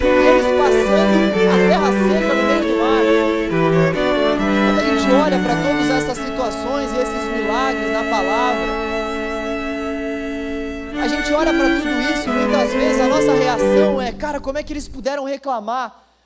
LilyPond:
<<
  \new Staff \with { instrumentName = "violin" } { \time 4/4 \tempo 4 = 137 b'4 d''2.~ | d''4 e''4 cis''2 | b'8 cis''8 d''4 e''2 | fis''2 e''2~ |
e''1~ | e''1~ | e''4 fis''4 g''4 fis''4 | e''8 d''8 c''2 b'4 | }
  \new Staff \with { instrumentName = "violin" } { \time 4/4 fis'4 b'2 a'8 c''8 | b'2 a'2 | g'4 fis'4 b'4 a'4~ | a'1~ |
a'1~ | a'1~ | a'1 | b'2 a'4 g'4 | }
  \new Staff \with { instrumentName = "viola" } { \time 4/4 d'4 fis'4 g'8 e'8 a'4 | g'8 fis'8 e'2.~ | e'4 d'2 cis'4 | d'2 cis'2~ |
cis'1~ | cis'1~ | cis'4 d'4 e'4 d'4 | b4 c'4 d'2 | }
  \new Staff \with { instrumentName = "cello" } { \time 4/4 b4. a8 g4 fis4 | g4 gis4 a2 | e4 b8 a8 g4 a8 g8 | fis8 e8 d4 a2~ |
a1~ | a1~ | a4 d'4 cis'4 d'4 | gis4 a4 d4 g4 | }
>>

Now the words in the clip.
e eles passando a terra seca no meio do mar. Quando a gente olha para todas essas situações e esses milagres na palavra, a gente olha para tudo isso e muitas vezes a nossa reação é: cara, como é que eles puderam reclamar?